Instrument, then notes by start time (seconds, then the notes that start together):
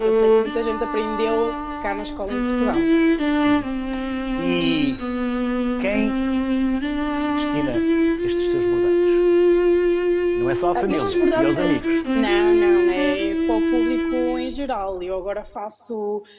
viola
0.00 A3
0.45 D4
2.29 B3
2.74 E4
3.18 D4
3.62 C4
4.99 B3
5.91 C4
6.81 D4
7.73 E4
8.18 F4
10.90 G4
11.12 F4
11.37 E4
11.58 D4
11.83 E4
12.05 C4
12.26 F4
12.95 D4
13.18 E4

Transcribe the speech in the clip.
que eu sei que muita gente aprendeu cá na escola em Portugal. E quem se destina estes seus bordados? Não é só a Ah, família estes e bordados aos é- amigos. Não, não, é para o público em geral. Eu agora faço